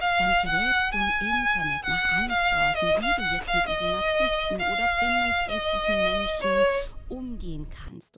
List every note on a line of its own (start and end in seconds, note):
0.00 0.46 F5
0.46 0.91 F#5
0.91 1.82 G#5
1.82 2.28 F#5
2.29 2.75 F5
2.75 2.98 D#5
3.02 3.18 F5
3.18 3.41 F#5
3.47 3.66 F5
3.66 4.58 D#5
4.58 5.48 F5
5.48 6.39 D#5
6.40 6.86 C#5